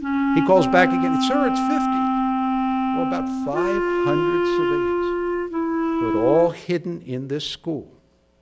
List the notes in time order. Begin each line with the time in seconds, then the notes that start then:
0.00 C#4
0.50 C4
3.52 F4
5.49 E4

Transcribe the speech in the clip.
He calls back again, Sir, it's 50. Well, about 500 civilians who had all hidden in this school